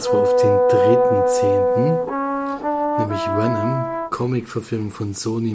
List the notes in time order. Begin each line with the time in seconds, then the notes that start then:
0.00 B3
2.08 C#4
2.62 D4
3.08 E4